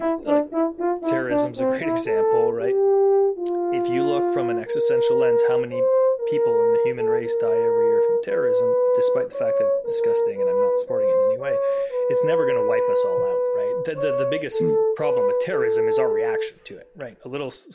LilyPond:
\new Staff \with { instrumentName = "horn" } { \time 4/4 \tempo 4 = 116 e'8 d'8 e'8 f'8 e'8 d'8 c'8 e'8 | a'4 g'4. f'4.~ | f'4 ais'2 c''4 | ais'4. a'8 ais'2 |
b'2 cis''4 ais'4 | b'4 c''4 cis''4 b'4~ | b'2. cis''4 | a'4 b'4 a'2 | }